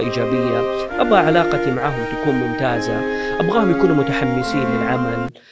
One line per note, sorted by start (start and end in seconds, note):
0.00 0.89 C4
0.00 0.89 G4
0.00 0.89 C5
0.00 0.87 D#5
0.87 1.77 D4
0.87 1.76 F4
0.87 2.65 A#4
0.87 1.76 F5
1.76 3.52 D#4
1.76 2.65 D#4
1.76 2.65 G5
2.65 3.51 C4
2.65 3.97 G#4
2.65 3.52 G#5
3.51 4.39 C#4
3.51 4.40 C#4
3.51 5.28 F5
3.98 4.40 A#4
4.40 5.28 A3
4.40 5.28 C4
4.40 5.28 C5